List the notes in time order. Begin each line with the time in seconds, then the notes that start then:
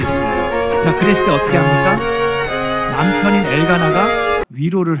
0.00 C#4 F4 G#4 C#5
0.26 C4
0.50 A#3 A#4
0.76 F#4
0.96 G#3 C5 D#5
1.24 G#4
1.47 C#3 F4 G#4 C#5
1.95 A#3 A#4 C#5 F#5
2.46 C4 G#4 D#5
2.93 D4 A#4 F5
3.43 D#4 F#4 D#5
3.68 D#5
3.91 A#3 G#4 F5
4.15 D5